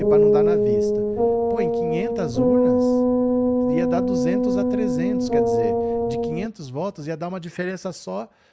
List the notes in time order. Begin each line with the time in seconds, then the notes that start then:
0.00 G#3
1.16 A#3
2.35 B3
5.29 A#3